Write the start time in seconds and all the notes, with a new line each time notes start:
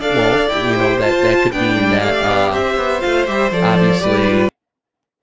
0.00 D4 A4 D5 F5
0.48 E4 G4 G5
0.75 C5
1.01 F4 A5
1.51 B3 D4 D5 G5
1.75 G3
2.00 A3 G4 F5
2.27 B3
2.51 C4 C5 E5
2.76 B3
3.00 A3 F4 F5
3.26 G3 G4 E5
3.51 F3 A4 D5
3.99 G3 G4 B4
4.27 F4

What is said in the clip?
Well, you know that that could mean that uh, obviously,